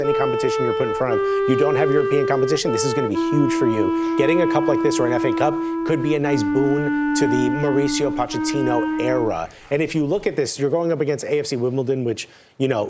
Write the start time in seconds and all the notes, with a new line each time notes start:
0.00 A4
1.06 G4
2.61 A4
3.11 E4
6.19 D4
8.28 D#4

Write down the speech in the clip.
any competition you're put in front of. You don't have European competition. This is going to be huge for you. Getting a cup like this or an FA Cup could be a nice boon to the Mauricio Pochettino era. And if you look at this, you're going up against AFC Wimbledon, which you know